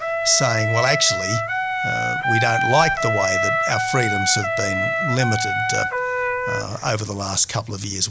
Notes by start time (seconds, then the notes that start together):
0.00 E5
1.47 F#5
2.22 G5
2.96 E5
3.70 F#5
4.42 E5
5.18 F#5
5.91 B4